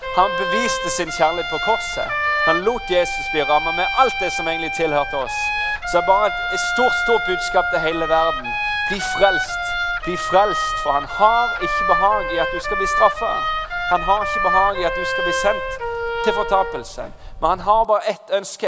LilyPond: \new Staff \with { instrumentName = "oboe" } { \time 4/4 \tempo 4 = 114 c''2 f''2 | d''4 g''2.~ | g''2 gis''4 f''4~ | f''2. dis''4 |
gis''4 fis''4 f''4 dis''4~ | dis''4 f''4 d''4 c''4 | d''4 dis''4 f''8 dis''8 d''4 | c''2 ais'2 | }